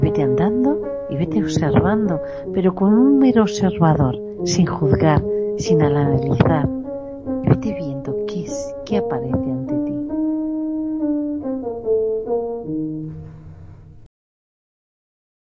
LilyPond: \new Staff \with { instrumentName = "tuba" } { \time 4/4 \tempo 4 = 147 gis2 cis'4 dis4 | gis4 cis'4 fis4 gis4~ | gis2~ gis8. f4 g16~ | g8. gis4 a4 ais4 c'16~ |
c'8. cis'4 c'4 cis'4 gis16~ | gis8. cis'4 ais4 c'4 d'16~ | d'8. dis'2~ dis'16 d'4 | c'8 ais8 a4 ais4 dis4 | }